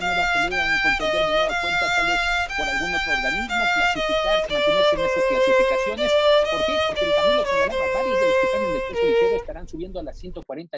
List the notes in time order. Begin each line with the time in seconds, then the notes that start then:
0.00 F5
0.50 G5
0.99 D#5
1.49 F5
2.49 G5
3.49 F5
3.95 D#5
4.49 D5
4.96 C5
5.97 D5
6.44 D#5
6.95 D5
7.44 C#5
7.70 C5
8.93 A#4